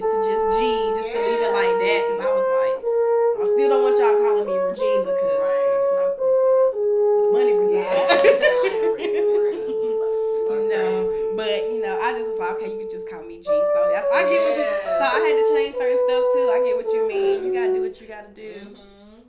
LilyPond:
\new Staff \with { instrumentName = "horn" } { \time 4/4 \tempo 4 = 107 a'2 ais'2 | c''4 ais'4 gis'2 | cis''8 c''8 cis''2 c''4 | gis'2 cis''4 b'8 a'8 |
gis'4 a'2.~ | a'1 | d''4 cis''4 d''8 e''8 a'4 | b'2 a'8 g'8 fis'4 | }